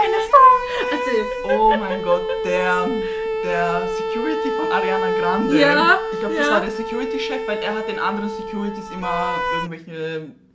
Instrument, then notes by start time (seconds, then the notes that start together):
violin
0.00 A4
0.28 B4
1.68 A4
9.01 B4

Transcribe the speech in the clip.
eine Story. Erzähl. Oh mein Gott, der, der Security von Ariana Grande. Ja, Ich glaube, das ja. war der Security-Chef, weil er hat den anderen Securities immer irgendwelche